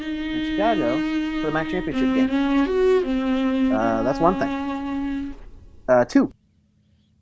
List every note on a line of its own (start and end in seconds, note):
0.00 1.90 D#4
1.92 2.28 C4
2.28 2.66 C#4
2.66 3.03 F#4
3.03 3.79 C4
3.79 5.31 C#4